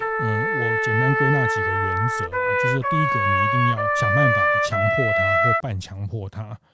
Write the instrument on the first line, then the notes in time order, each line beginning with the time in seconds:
trumpet
0.00 A4
2.31 B4
2.83 C#5
3.77 D5
4.71 E5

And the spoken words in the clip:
嗯，我简单归纳几个原则啦，就是说，第一个，你一定要想办法强迫他或半强迫他，